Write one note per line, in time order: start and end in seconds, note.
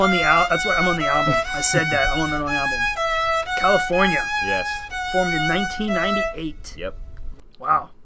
0.00 0.49 F5
0.49 0.98 F#5
1.00 1.44 E5
1.44 2.42 F#5
2.47 2.96 G#5
2.96 3.45 E5
3.46 3.92 F#5
3.92 4.90 G#5
4.90 5.87 F#5
5.87 6.36 E5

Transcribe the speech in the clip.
on the al. That's why I'm on the album. I said that. I'm on the wrong album. California, Yes. formed in 1998. Yep. Wow,